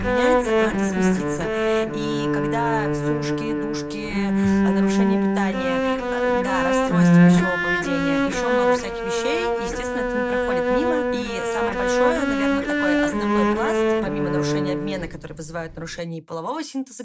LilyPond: \new Staff \with { instrumentName = "cello" } { \time 4/4 \tempo 4 = 128 b4 a8 g8 fis8 d8 a4 | d1~ | d8. g2. c'16~ | c'8. b4 c'4 f4 f'16~ |
f'8. cis'4 b4 ais4~ ais16~ | ais8. b2.~ b16 | ais4 b4 cis'4 d'4 | gis4 a4 d2 | }